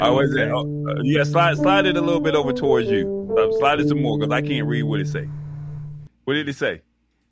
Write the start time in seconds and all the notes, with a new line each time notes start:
0.00 D3
1.57 D4
2.21 C#4
2.41 B3
2.64 A3
2.84 G3
3.29 A3
3.76 D3